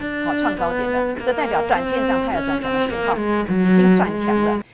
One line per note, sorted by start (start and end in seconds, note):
0.00 0.57 D4
0.57 1.15 B3
1.19 1.74 A#3
1.74 2.31 C4
2.34 2.62 C#4
2.62 2.90 C4
2.90 3.16 A#3
3.16 3.45 G#3
3.48 4.03 F#3
4.03 4.61 G#3